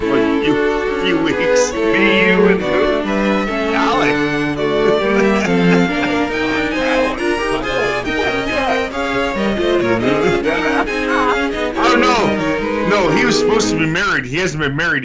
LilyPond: <<
  \new Staff \with { instrumentName = "violin" } { \time 4/4 \tempo 4 = 138 a'2. b'4 | cis''2 d''4 e''4~ | e''4 fis''4. d''4. | e''8 f''2 g''4 gis''8~ |
gis''8 ais''4 gis''4 g''4 gis''8 | g''8 f''4 dis''4 cis''8 dis''8 f''8 | fis''4 gis''8 fis''8 f''8 dis''8 cis''4 | dis''8 cis''8 b'4 ais'8 gis'4. | }
  \new Staff \with { instrumentName = "violin" } { \time 4/4 e'4 fis'2 gis'4 | a'4. g'8 fis'4 b'4 | a'2~ a'8 fis'4 g'8~ | g'8 a'4 ais'2 c''8~ |
c''8 ais'4 c''8 d''8 dis''4.~ | dis''8 cis''4. c''8 ais'8 gis'4 | ais'4 gis'2 g'8 gis'8 | ais'4. gis'8 g'4 dis'4 | }
  \new Staff \with { instrumentName = "viola" } { \time 4/4 cis'4 d'2. | e'4 a4 d'2 | cis'4 d'4. a4 ais8~ | ais8 c'4 d'4 dis'4.~ |
dis'8 f'8 g'8 gis'4 ais'4 c''8 | ais'8 gis'4 ais'8 f'4 dis'8 f'8 | cis'16 dis'16 cis'8 dis'4 cis'8 dis'8 e'4 | dis'2 cis'8 b4. | }
  \new Staff \with { instrumentName = "cello" } { \time 4/4 a4 d'4 cis'4 b4 | a8 g8 fis4 b8 a8 g4 | a4 d2~ d8 g8~ | g8 f4 ais4 dis'8 d'8 c'8~ |
c'8 d'8 dis'8 f'4 dis'8 cis'8 c'8~ | c'8 cis'4 g8 a8 ais8 c'8 cis'8 | dis'4 c'4 cis'8 b8 ais8 gis8 | g8 dis8 gis4 dis4 gis,4 | }
>>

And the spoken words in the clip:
fu- you few weeks. Me, you, and who? Alec. Oh god. Alec. Hide the Oh, women and children. Yeah, Mhm. yeah. I don't know. No, he was supposed to be married. He hasn't been married